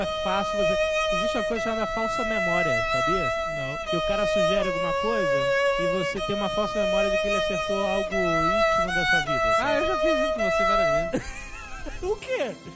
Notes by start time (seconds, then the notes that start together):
0.00 D#5
1.55 E5
3.86 D#5
4.61 C#5
6.17 D#5
8.11 E5
8.87 F#5
9.26 E5
9.65 D#5
10.38 E5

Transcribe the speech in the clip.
é fácil você. Existe uma coisa chamada falsa memória, sabia? Não. Que o cara sugere alguma coisa e você tem uma falsa memória de que ele acertou algo íntimo da sua vida. Ah, sabe? eu já fiz isso com você várias vezes. O quê?